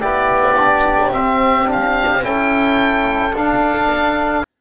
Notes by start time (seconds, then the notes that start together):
0.00 B3 E4 G4 D5
0.56 D4
1.11 C4 E5
1.65 D4
1.71 F5
2.21 C#4 E4 A4 G5
3.33 D4 F5